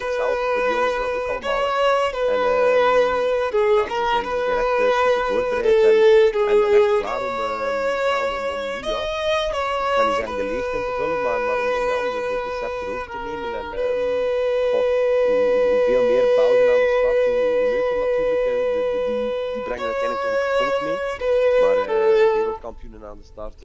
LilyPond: \new Staff \with { instrumentName = "violin" } { \time 4/4 \tempo 4 = 85 b'2 cis''4 b'4~ | b'4 gis'8 ais'8 b'2 | a'4 gis'4 cis''2~ | cis''8 dis''4 cis''4 b'4.~ |
b'2~ b'8 ais'4 b'8~ | b'1~ | b'1 | cis''2 b'4 a'4 | }